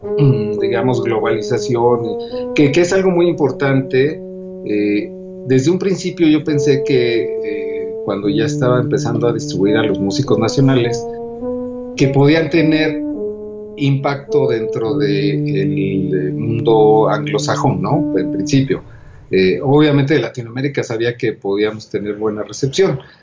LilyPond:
\new Staff \with { instrumentName = "tuba" } { \time 4/4 \tempo 4 = 104 gis4 g4 gis4 ais4 | b4 fis2.~ | fis2.~ fis16 a8.~ | a2~ a16 d4.~ d16~ |
d8. d'4 b4 ais4 b16~ | b8. cis'4 d'4 gis4~ gis16~ | gis8. a4 d2~ d16~ | d2. d'4 | }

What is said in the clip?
mm, digamos, globalización, que, que es algo muy importante eh, desde un principio yo pensé que eh, cuando ya estaba empezando a distribuir a los músicos nacionales, que podían tener impacto dentro del mundo anglosajón, ¿no? En principio. Eh, obviamente de Latinoamérica sabía que podíamos tener buena recepción,